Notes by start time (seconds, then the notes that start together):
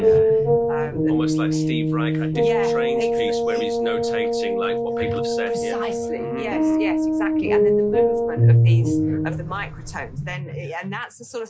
0.00 A3
0.45 A#3
0.94 D#3
2.35 A#3
6.50 D#4
7.45 G#3
7.93 A#3
8.37 A#2
8.82 D#3